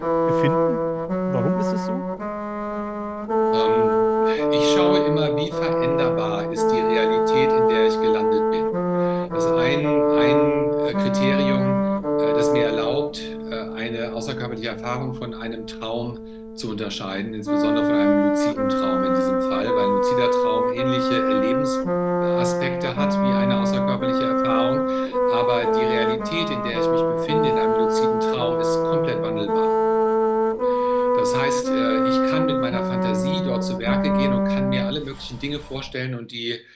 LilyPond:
\new Staff \with { instrumentName = "bassoon" } { \time 4/4 \tempo 4 = 55 e4 fis4 gis4 a4 | d4 e4 a2 | f8 e8 d4 g4 d4 | a1 |
d'4 c'4 b4 c'4 | f4 g4 c'4 b8 a8 | gis8 e8 a4 e4 a4 | b4 c'4 fis4 g4 | }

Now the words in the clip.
befinden? Warum ist es so? Ähm, ich schaue immer, wie veränderbar ist die Realität, in der ich gelandet bin. Das ist ein, ein äh, Kriterium, äh, das mir erlaubt, äh, eine außerkörperliche Erfahrung von einem Traum zu unterscheiden, insbesondere von einem luziden Traum in diesem Fall, weil ein luzider Traum ähnliche Erlebensaspekte hat wie eine außerkörperliche Erfahrung, aber die Realität, in der ich mich befinde in einem luziden Traum, ist komplett wandelbar. Das heißt, äh, ich kann mit meiner Fantasie dort zu Werke gehen und kann mir alle möglichen Dinge vorstellen und die